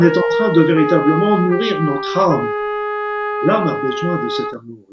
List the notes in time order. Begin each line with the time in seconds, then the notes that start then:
0.00 A#4
0.76 G#4
1.50 G4
2.29 G#4